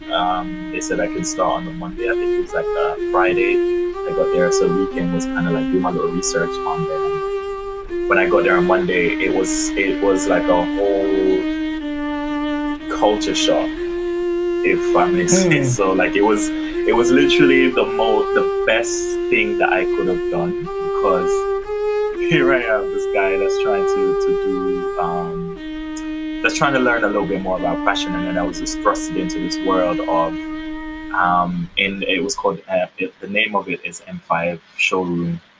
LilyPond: \new Staff \with { instrumentName = "viola" } { \time 4/4 \tempo 4 = 61 dis'2 f'8 gis'8 f'4 | g'4 c'4 g'2 | f'4 dis'4 d'4 dis'4 | d'4 dis'4 f'2 |
dis'4 f'4 g'4 f'4~ | f'4 g'4 gis'8 f'8 g'4~ | g'2 dis'2 | d'4 dis'2. | }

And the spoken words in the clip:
Um, they said I can start on the Monday. I think it was like a Friday. I got there, so the weekend was kind of like doing my little research on them. When I got there on Monday, it was it was like a whole culture shock, if I may say mm. so. Like it was it was literally the most the best thing that I could have done because here I am, this guy that's trying to to do um, just trying to learn a little bit more about fashion, and then I was just thrusted into this world of. Um, in it was called uh, it, the name of it is M5 Showroom,